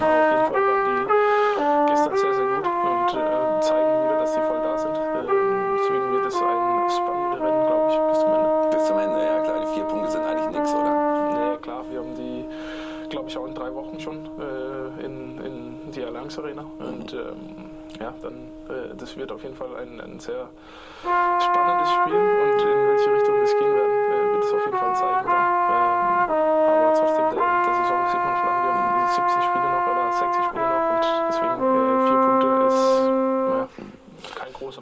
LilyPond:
\new Staff \with { instrumentName = "trombone" } { \time 4/4 \tempo 4 = 57 dis'8 g'8 gis'8 d'8 g'8 f'8 dis'4~ | dis'4 g'4 f'4 dis'4~ | dis'2 d'4 dis'4~ | dis'1~ |
dis'1 | f'4 gis'2~ gis'8 fis'8 | f'4 dis'4 f'2~ | f'4 e'4 c'2 | }